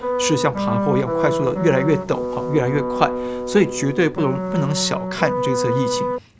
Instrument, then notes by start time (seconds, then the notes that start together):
bassoon
0.00 B3
0.53 G3
1.04 E3
1.54 F#3
2.06 B2
4.15 F#3
5.17 B3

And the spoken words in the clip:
是像爬坡一样快速的越来越陡，哈，越来越快。所以绝对不容不能小看这次疫情。